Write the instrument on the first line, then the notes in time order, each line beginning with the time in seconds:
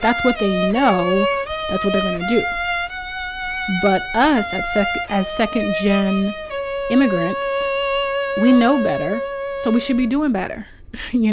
violin
0.00 F5
0.35 D#5
0.74 C#5
1.46 D#5
2.19 F5
2.88 F#5
4.34 F5
5.08 D#5
6.49 C#5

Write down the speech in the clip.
that's what they know, that's what they're going to do. But us at sec- as second gen immigrants, we know better, so we should be doing better. you